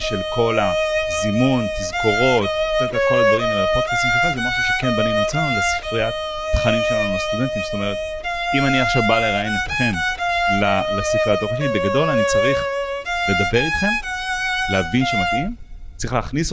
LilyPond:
\new Staff \with { instrumentName = "violin" } { \time 4/4 \tempo 4 = 124 dis''1 | f''4 dis''4 cis''4 dis''4 | f''4 fis''4 dis''4 f''4 | dis''1~ |
dis''4 f''2~ f''8 fis''8 | gis''8 fis''8 f''4 dis''2 | cis''2. f''4 | gis''4 fis''2 f''4 | }